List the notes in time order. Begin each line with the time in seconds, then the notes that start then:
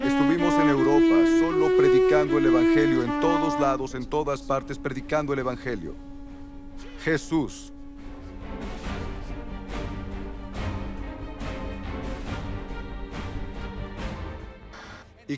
0.00 C#4
0.38 D4
0.77 E4
1.50 F#4
2.28 E4
3.06 D4
3.81 C#4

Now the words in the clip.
estuvimos en Europa, solo predicando el Evangelio en todos lados, en todas partes, predicando el Evangelio. Jesús. ¿Y